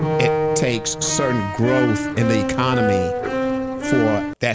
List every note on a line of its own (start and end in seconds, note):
0.00 1.07 D#3
1.07 1.62 D#4
1.62 2.16 D4
2.17 2.70 C4
2.70 3.25 B3
3.26 3.81 C4
3.81 4.33 D4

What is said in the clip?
takes certain growth in the economy for that